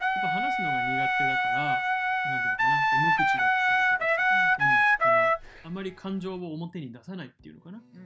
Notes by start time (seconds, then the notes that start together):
0.00 F#5
2.58 A5
3.17 G5
3.38 F#5
4.00 E5
4.17 F#5
4.58 G#5
4.99 E5